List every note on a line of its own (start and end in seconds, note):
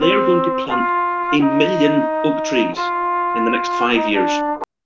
0.00 0.68 C4
0.70 1.39 F4
1.40 2.76 D#4
2.76 3.91 F4
3.95 4.13 D#4
4.13 4.59 D4